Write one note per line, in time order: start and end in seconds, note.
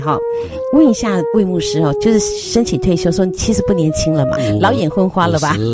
0.00 0.48 A#4
0.49 0.96 C5
0.96 1.45 A#4
1.45 2.41 G#4
2.43 3.40 F#4
3.42 3.86 B4
3.86 4.59 D#5
4.61 4.85 C#5
4.86 5.09 B4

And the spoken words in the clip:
哈，问一下魏牧师哦，就是申请退休，说你其实不年轻了嘛，老眼昏花了吧？